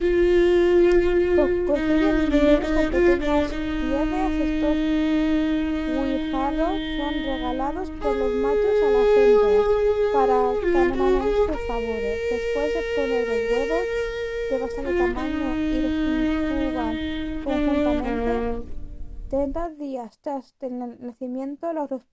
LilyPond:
\new Staff \with { instrumentName = "viola" } { \time 4/4 \tempo 4 = 103 f'2. dis'4 | d'8 dis'8 f'8 d'8 dis'2~ | dis'1~ | dis'4.~ dis'16 gis'2~ gis'16~ |
gis'2~ gis'16 f'8 fis'8 gis'8 ais'16~ | ais'1~ | ais'4. f'8 dis'2~ | dis'2 d'4 ais4 | }